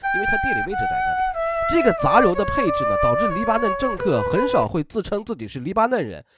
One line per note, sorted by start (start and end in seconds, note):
0.02 0.68 G5
0.69 1.33 F#5
1.33 1.98 E5
1.98 2.31 D5
2.33 2.65 C#5
2.65 3.29 D5
3.29 3.96 C#5
3.98 4.65 B4